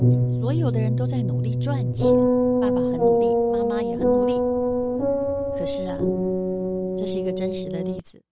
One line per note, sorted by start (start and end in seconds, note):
0.00 2.00 B2
2.00 2.99 B3
2.99 3.99 A#3
4.00 4.99 B3
4.99 5.99 C#4
6.00 8.00 F#3